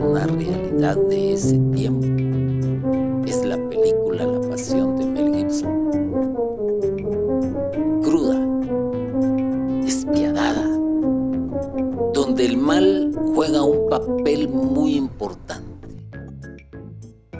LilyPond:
\new Staff \with { instrumentName = "tuba" } { \time 4/4 \tempo 4 = 128 d8 e8 fis8 d8 g4 c4~ | c2 c'4 b4 | a4 b4 c'4 d'4 | dis'8 d'8 c'8 ais8 gis8 g8 gis8 c'8 |
cis'8 dis'4 c'4 b4 c'8~ | c'4. d'4 dis'4 c'8~ | c'8 cis'8 c'8 ais8 c'4 d'4 | dis'4 a4 b4 c'4 | }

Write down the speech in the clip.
una realidad de ese tiempo, es la película La Pasión de Mel Gibson. Cruda, despiadada, donde el mal juega un papel muy importante